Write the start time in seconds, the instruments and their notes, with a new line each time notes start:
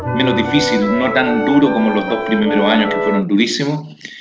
0.00 tuba B2, trombone D4, trumpet B4
0.06 horn F#4
0.43 tuba B3, horn B4, trumpet F#5
0.81 tuba C#4, trombone E4, trumpet E5
1.03 horn A4
1.23 trombone D4, tuba D4, trumpet F#5
1.62 tuba B3, horn B4, trumpet G5
2.03 tuba C#4, trombone E4, horn A4
2.43 tuba D4, trombone D4, trumpet F#5
2.83 tuba G#3, horn B4, trumpet E5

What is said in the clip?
menos difícil, no tan duro como los dos primeros años que fueron durísimos,